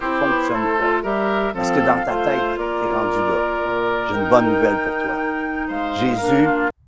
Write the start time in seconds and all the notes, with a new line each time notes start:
0.00 C4 E4 G4 C5
0.23 B3
0.53 A3 A4
0.78 F4
1.02 G3 G4 A#4 E5
1.53 F3 C4 A4 F5
2.07 A3 F4 C5
2.57 A#3 A#4 D5
3.62 A#2
4.13 D#3 D#4 G5
5.67 G#3 C5 F5
6.16 A#3 D4 A#4
6.44 F4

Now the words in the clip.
fonctionne pas? Est-ce que dans ta tête, tu es rendu là? J'ai une bonne nouvelle pour toi. Jésus,